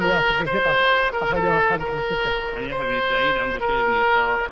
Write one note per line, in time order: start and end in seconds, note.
0.00 0.44 A#4
0.45 1.12 C5
1.12 1.34 A#4
1.34 1.78 A4
1.78 2.68 A#4
2.70 3.59 C5
3.59 4.49 A#4